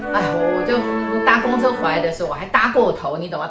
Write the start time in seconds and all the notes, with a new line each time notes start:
0.00 B3 D4 F#4 D5
0.38 G#4
0.69 A3 E4 A4 C#5
1.38 D4 F#4 B4
1.71 B3 D4 C#5
1.90 D5